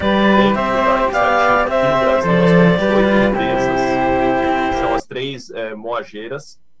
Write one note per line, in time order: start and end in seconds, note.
0.00 0.55 G3
0.00 2.20 G4
0.00 0.56 B4
0.00 0.54 D5
0.54 1.11 C4
0.54 1.11 C5
0.54 1.10 E5
1.12 1.67 B3
1.12 1.69 D5
1.12 1.67 F5
1.67 2.22 C4
1.67 2.79 C5
1.67 2.24 E5
2.21 2.78 F3
2.21 2.77 A4
2.21 3.34 D5
2.77 3.32 G3
2.77 3.03 G4
2.77 3.34 B4
3.03 3.31 F4
3.32 4.43 C3
3.32 5.00 E4
3.32 5.00 G4
3.32 5.00 C5
4.44 4.72 C4
4.72 5.00 A#3